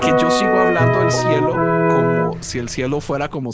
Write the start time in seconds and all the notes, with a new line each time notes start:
0.00 B3 F#4 B4 D#5
0.40 A4
0.74 B2 E4 G#4
1.15 D#4 F#4
1.51 E3 E4 B4
1.58 G#4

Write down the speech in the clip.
que yo sigo hablando del cielo como si el cielo fuera como